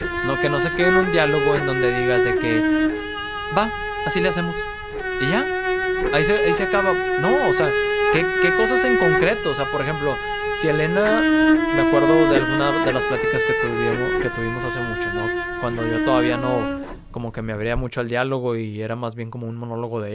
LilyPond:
\new Staff \with { instrumentName = "cello" } { \time 4/4 \tempo 4 = 114 f'4. fis'8 gis'4 fis'4~ | fis'8 dis'4 gis'2~ gis'8~ | gis'4. fis'2 gis'8~ | gis'8 fis'2 gis'4 fis'8~ |
fis'4. gis'2~ gis'8~ | gis'4 dis'4 e'4. dis'8 | e'8 gis'8 a'4 gis'8 fis'8 f'4~ | f'2 dis'4 cis'4 | }